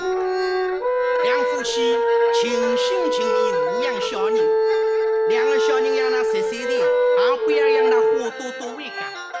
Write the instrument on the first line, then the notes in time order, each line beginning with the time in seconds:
horn
0.00 F#4
0.80 B4
1.64 A#4
2.46 B4
4.12 A4
6.59 B4
7.37 A4